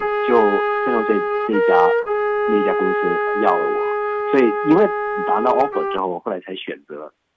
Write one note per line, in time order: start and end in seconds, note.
0.00 1.51 G#4
1.52 2.02 A#4
2.06 5.72 G#4
5.72 5.97 G4